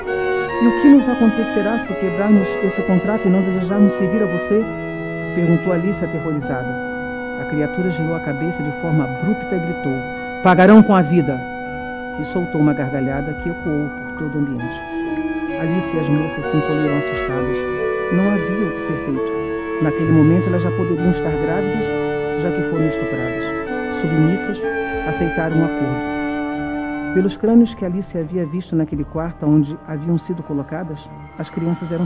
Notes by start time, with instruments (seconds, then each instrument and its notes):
0.00 tuba A#3, viola F#4, trumpet F#5
0.07 violin C#5
0.48 viola F4, trumpet A#5
0.94 tuba C4, viola D#4, violin D#5, trumpet G#5
1.85 tuba C#4, viola G#4, violin C#5, trumpet E5
2.32 tuba B3
2.73 tuba A#3, viola F#4
3.68 tuba B3, violin B4, trumpet D#5
4.58 tuba E3, viola G#4, trumpet E5
6.39 tuba B3, viola D#4, trumpet F#5
14.58 tuba E4, viola E4, trumpet G#5
15.06 tuba D#4
15.46 tuba C#4, violin C#5
15.91 tuba B3
16.39 tuba A#3, viola F#4, trumpet F#5
16.87 trumpet E5
17.29 tuba B3, violin B4, trumpet D5
17.76 tuba A3
18.20 tuba G#3, viola E4
19.12 tuba A3, violin A4, trumpet C#5
20.04 tuba A2
20.93 tuba D3, viola D4, trumpet F#5
21.84 tuba D4
22.74 tuba C#4, viola E4, trumpet E5
23.66 tuba B3, viola D4, trumpet F#5
24.58 tuba A3, viola C#4, trumpet G5
25.48 viola D4, tuba D4, trumpet F#5